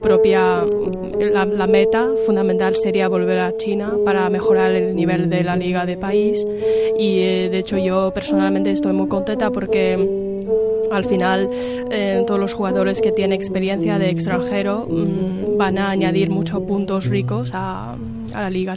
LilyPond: \new Staff \with { instrumentName = "tuba" } { \time 4/4 \tempo 4 = 109 a4 gis8 fis8 gis4 a4~ | a2. gis4 | a4 e4 fis4 gis4 | a2 cis'4 d'4~ |
d'8 cis'8 b8 a8 g4 a4 | b2 ais4 b8 a8 | g8 fis8 e4 b4 e8 fis8 | gis8 fis8 e4 fis4 b,4 | }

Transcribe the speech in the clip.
propia, la, la meta fundamental sería volver a China para mejorar el nivel de la liga de país. Y eh, de hecho yo personalmente estoy muy contenta porque al final eh, todos los jugadores que tienen experiencia de extranjero mm, van a añadir muchos puntos ricos a, a la liga